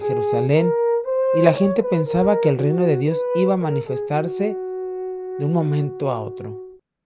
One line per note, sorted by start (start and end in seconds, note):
0.00 0.51 G#4
0.53 1.04 A#4
1.04 1.54 C5
1.54 1.79 C#5
1.80 2.05 B4
2.06 2.55 A#4
2.55 3.06 F#4
3.06 3.57 B4
3.60 3.86 A#4
3.86 4.11 G#4
4.11 6.79 F#4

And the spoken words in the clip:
Jerusalén y la gente pensaba que el reino de Dios iba a manifestarse de un momento a otro,